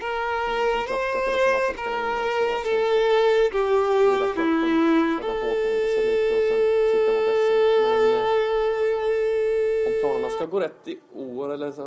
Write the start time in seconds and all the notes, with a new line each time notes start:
0.00 A#4
0.87 C5
1.77 A#4
2.64 A4
3.51 G4
4.36 E4
5.21 A4